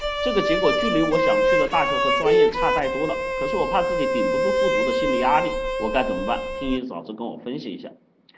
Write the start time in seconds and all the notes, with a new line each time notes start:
0.00 D5
1.11 C5
1.71 C#5
2.23 A4
2.53 B4
2.81 C5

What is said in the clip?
这个结果距离我想去的大学和专业差太多了，可是我怕自己顶不住复读的心理压力，我该怎么办？听一嫂子跟我分析一下。